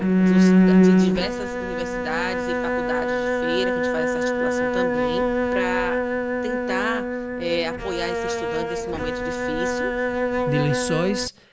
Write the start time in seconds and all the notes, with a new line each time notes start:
0.00 F#3
1.19 B3
7.78 A#3
8.98 B3